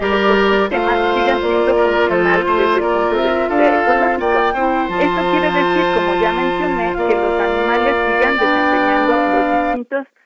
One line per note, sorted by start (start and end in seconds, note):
0.00 0.70 G3
0.00 0.69 G4
0.00 0.70 A#4
0.00 0.70 D5
0.70 1.40 A3
0.70 4.54 F4
0.70 1.74 C5
0.70 1.41 F5
1.41 2.09 A#3
1.41 2.09 D5
1.75 2.09 A#4
2.09 2.44 F3
2.09 2.44 A4
2.09 2.79 C5
2.46 2.80 A3
2.46 2.81 C5
2.79 3.12 A#3
2.79 3.48 A#4
2.79 3.14 D5
3.12 3.47 C4
3.12 3.49 E5
3.48 3.84 D4
3.48 4.18 A4
3.48 4.18 F5
3.85 4.19 C4
4.19 4.53 A#3
4.19 4.53 D5
4.19 4.89 G5
4.53 4.88 C4
4.53 4.89 E4
4.53 6.97 C5
4.88 6.97 F3
4.88 8.38 F4
4.88 6.94 A5
6.94 8.36 A#3
6.94 9.77 D5
6.94 8.33 F5
8.37 9.77 B3
8.37 9.77 D4
8.37 9.07 G5
9.07 9.77 F5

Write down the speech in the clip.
el ecosistema siga siendo funcional desde el punto de vista ecológico. Esto quiere decir, como ya mencioné, que los animales sigan desempeñando los distintos